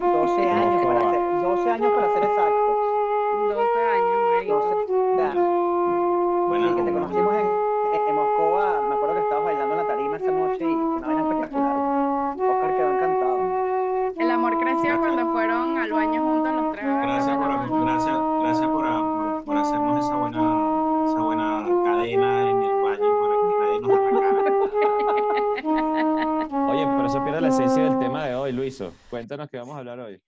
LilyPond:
\new Staff \with { instrumentName = "saxophone" } { \time 4/4 \tempo 4 = 68 f'2 gis'2 | ais'4 gis'8 fis'8 f'2 | gis'2.~ gis'8 fis'8 | e'8 dis'8 cis'4 fis'2 |
e'2 dis'4 cis'4 | dis'2 d'4 dis'4~ | dis'8 f'8 g'4 gis'4 g'4 | gis'4 dis'4 cis'4 c'4 | }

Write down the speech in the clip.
12 Como años para ser, 12 años para ser exactos. 12 años, marico. 12 Buena, buena sí, que te conocimos en, en Moscova, me acuerdo que estabas bailando en la tarima esa noche y fue una vaina espectacular. Oscar quedó encantado. El amor creció Gracias. cuando fueron al baño juntos los tres agarrados Gracias la por, mano. gracias, gracias por, por, por hacernos esa buena, esa buena cadena en el baño para que nadie nos atacara. Oye, pero eso pierde la esencia del tema de hoy, Luiso. Cuéntanos qué vamos a hablar hoy.